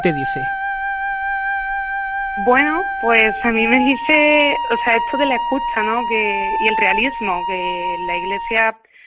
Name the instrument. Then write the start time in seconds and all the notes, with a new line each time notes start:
flute
0.00 G5
3.51 G#5
3.90 A#5
6.22 A5
7.01 A#5